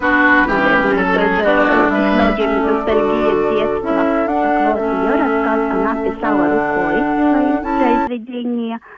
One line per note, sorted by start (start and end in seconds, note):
0.00 0.45 B3
0.00 0.48 D4
0.00 0.47 F#4
0.00 0.95 B4
0.46 0.93 E3
0.46 1.43 C#4
0.46 0.94 G4
0.94 1.42 F#3
0.94 1.19 A4
0.94 1.44 A4
1.19 1.43 G#4
1.43 1.67 B3
1.43 2.35 D4
1.43 1.91 F#4
1.43 1.90 D5
1.67 1.88 A3
1.88 2.36 G3
1.88 2.39 B4
1.88 2.61 E5
2.35 2.86 A3
2.35 2.83 C#4
2.35 8.07 A4
2.62 3.81 D5
2.86 3.81 D3
2.86 3.81 F#4
3.81 4.26 C#4
3.81 4.28 E4
3.81 4.27 E5
4.26 4.74 D4
4.26 4.77 D4
4.26 4.73 F#5
4.73 6.19 A3
4.73 6.19 C#4
4.73 6.16 E5
6.19 7.15 D3
6.19 7.61 D4
6.19 7.63 F#5
7.15 7.62 D4
7.61 8.07 C#4
7.61 8.07 E4
7.61 8.07 A5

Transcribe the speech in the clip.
Наверное, тоже да. многим ностальгия детства. Так вот, ее рассказ, она писала рукой свои произведения,